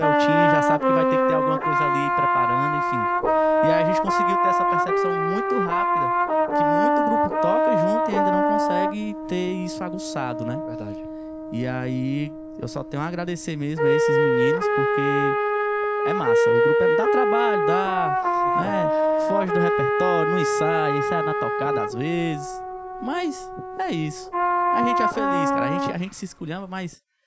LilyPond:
\new Staff \with { instrumentName = "trombone" } { \time 4/4 \tempo 4 = 74 d'4 c'4 f'2 | dis'4 f'4 g'4 f'8. dis'16 | d'4 dis'4 d'4 dis'4~ | dis'1~ |
dis'4 ais'4 gis'2 | ais'4 gis'4 fis'8 f'8 dis'4 | gis'2. fis'4~ | fis'2 f'4 cis'4 | }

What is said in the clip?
Eltin e já sabe que vai ter que ter alguma coisa ali preparando, enfim. E aí a gente conseguiu ter essa percepção muito rápida, que muito grupo toca junto e ainda não consegue ter isso aguçado, né? Verdade. E aí eu só tenho a agradecer mesmo a esses meninos, porque é massa. O grupo é, dá trabalho, dá, né? Foge do repertório, não ensaia, ensaia na tocada às vezes. Mas é isso. A gente é feliz, cara. A gente, a gente se esculhamba, mas